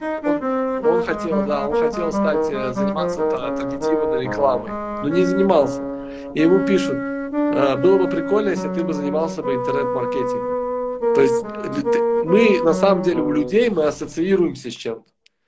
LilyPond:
\new Staff \with { instrumentName = "bassoon" } { \time 4/4 \tempo 4 = 142 dis'8 d'8 c'4 ais8 gis8 g8 gis8 | ais8 gis8 g8 dis8 gis8 g8 f8 dis8 | cis4 dis4 gis,4 gis4 | cis'4 cis2 cis'4~ |
cis'4~ cis'16 d'4 cis'4.~ cis'16~ | cis'16 fis2 b4.~ b16~ | b2 ais4 gis4 | ais4 b4 fis4 b,4 | }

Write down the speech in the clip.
он, он хотел, да, он хотел стать, э, заниматься таргетированной рекламой, но не занимался. И ему пишут, «Э, было бы прикольно, если ты бы занимался бы интернет-маркетингом. То есть мы на самом деле у людей мы ассоциируемся с чем-то.